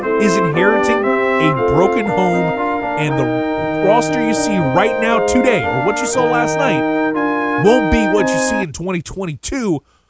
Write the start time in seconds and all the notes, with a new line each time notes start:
0.00 A3 C4 E4 C5
0.53 B3 D4 G4 D5
1.02 C4 E5
1.54 A3 F4 F5
2.05 A#3 D4 A#4
2.32 C4 D#4
2.56 D4 F4
2.80 A#3 D4
3.04 D#4 G5
3.58 D#3
4.08 D#4
4.34 D4
4.60 C4 C5
4.85 A#3
5.10 G#3 F5
5.61 A#3 D4 A#4
6.12 D#3 D#4 G5
6.65 D#4
7.13 D4 F4 G#5
7.64 D#4 G5
8.14 C4 C5 G#5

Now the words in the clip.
is inheriting a broken home, and the roster you see right now today, or what you saw last night, won't be what you see in 2022